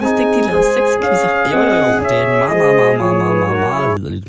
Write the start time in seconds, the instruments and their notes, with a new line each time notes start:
0.00 tuba C4, trombone D#4, horn G#4, trumpet G#5
0.49 tuba G#3, trombone G#4, horn C5
0.99 tuba C#4, horn C#5, trumpet F5
1.50 tuba C4, horn D#5, trumpet F#5
1.98 tuba C#4, horn C#5, trumpet E5
2.48 tuba G#3, horn C5, trumpet D#5
2.98 tuba F3, horn C#5, trumpet C#5
3.24 horn B4
3.46 tuba F#3, trombone F#4, horn A#4
3.71 trombone E4, horn G#4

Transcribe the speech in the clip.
vidste ikke, de lavede seks quizzer. Jo, jo, jo. Det er et meget, meget, meget, meget, meget, meget, meget liderligt